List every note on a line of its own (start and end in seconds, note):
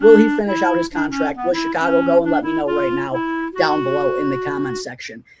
0.00 0.42 D4
0.45 0.89 E4
0.92 1.09 D4
1.09 1.31 C#4
1.34 1.52 B3
1.52 1.74 E4
1.80 2.22 C#4
2.22 2.41 D4
2.41 2.63 E4
2.64 3.08 F4
3.10 3.52 E4
3.52 4.84 F#4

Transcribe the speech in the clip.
Will he finish out his contract with Chicago? Go and let me know right now down below in the comment section.